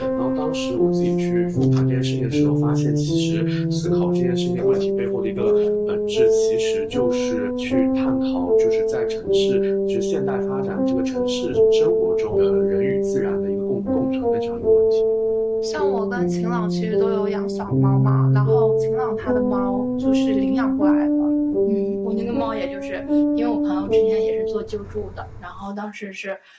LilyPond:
\new Staff \with { instrumentName = "tuba" } { \time 4/4 \tempo 4 = 78 c'4 f4 c4 d4 | e4 f4 g4 gis4 | a4 b4 c'4 a4 | g2 c'8 b8 a4 |
g2 c'8 ais8 a4~ | a8 g8 f4 g4 c4 | a4 b4 c'4 d'4 | g4 cis'4 d'4 a4 | }